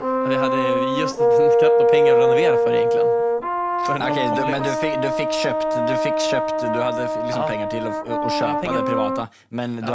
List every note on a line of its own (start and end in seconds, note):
0.00 1.14 C4
1.14 3.41 A#3
3.41 3.99 F4
4.00 4.57 D4
4.59 8.05 D#4
8.06 8.64 D4
8.67 9.23 C4